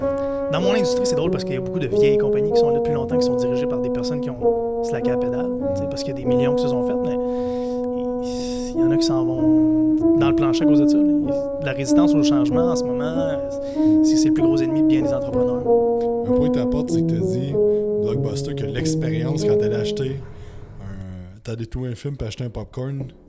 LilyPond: \new Staff \with { instrumentName = "tuba" } { \time 4/4 \tempo 4 = 96 cis'4 b4 fis4 gis4 | ais4 b2 ais4 | b4 cis'4 b2~ | b2 e'4 dis'4 |
e'4 d'4 cis'4 d'4 | b4 cis'4 dis'4 e'8 dis'8 | cis'8 b8 ais4 b4 e8 fis8 | gis4 cis4 dis4 gis4 | }